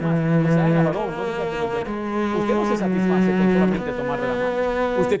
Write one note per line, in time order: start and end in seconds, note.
0.00 0.93 E3
0.93 1.86 A#3
1.86 2.79 G#3
2.79 3.72 F#3
3.78 5.14 B3